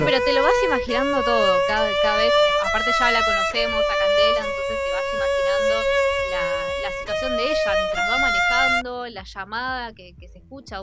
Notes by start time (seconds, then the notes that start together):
0.00 B4
0.88 C#5
1.76 D5
2.64 E5
3.55 D5
4.41 C#5
7.07 D#5
7.94 F5